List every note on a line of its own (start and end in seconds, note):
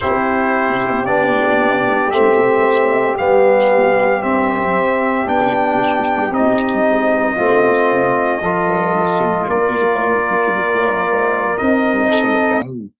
0.00 1.06 C4
0.00 1.06 E4
0.00 7.35 G4
0.00 1.05 C5
1.05 2.11 B3
1.05 2.11 D4
1.05 2.10 D5
2.10 3.16 A3
2.10 3.18 C4
2.10 3.15 E5
3.17 4.22 G3
3.17 4.21 B3
3.17 4.22 F5
4.21 5.25 C4
4.21 5.27 C4
4.21 5.27 E5
5.25 6.30 B3
5.25 6.31 D4
5.25 6.33 G5
6.30 7.36 C4
6.30 7.37 D#4
6.30 9.49 D#5
7.35 8.41 A3
7.35 8.42 C4
7.35 8.40 F4
8.41 9.46 F3
8.41 11.57 F4
8.41 9.47 A4
9.47 11.57 A#3
9.47 12.10 A#4
9.47 11.57 D5
11.57 12.62 C4
11.57 12.62 D#4
11.57 12.62 D#5
12.10 12.62 A4